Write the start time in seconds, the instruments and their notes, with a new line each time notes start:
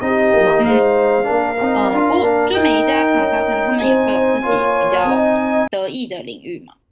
0.00 tuba C4, trombone D#4, horn G4, trumpet D#5
0.33 tuba A#3
0.64 tuba G#3, horn C5, trumpet F5
1.23 trombone D4, horn A#4
1.30 tuba A#3
1.60 tuba C4, trombone D#4
1.92 tuba D4, trombone F4
2.20 tuba A#3, trombone D4
2.52 trombone D#4, tuba D#4, trumpet G5
3.16 tuba C#4
3.78 tuba C4, horn C5, trumpet G#5
4.42 tuba A#3, trombone F4, horn C#5
5.04 tuba C4, trombone D#4, horn D#5